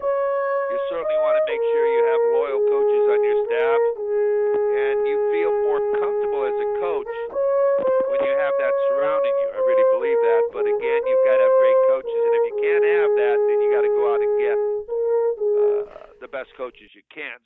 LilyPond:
\new Staff \with { instrumentName = "horn" } { \time 4/4 \tempo 4 = 121 cis''2 dis''4 ais'4~ | ais'4 gis'2 ais'4 | gis'1~ | gis'2~ gis'16 ais'8 cis''4 c''16~ |
c''16 cis''2. c''8.~ | c''16 ais'4 gis'8 ais'8 c''4.~ c''16~ | c''16 ais'4 gis'2~ gis'8.~ | gis'2 ais'4 gis'4 | }